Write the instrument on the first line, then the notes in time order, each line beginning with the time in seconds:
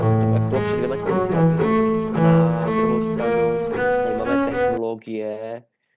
double bass
0.00 A2
0.54 G#3
1.09 F#3
1.33 E3
1.62 A3
2.15 E3
2.65 A3
3.19 A#3
3.76 B3
4.25 C#4
4.52 B3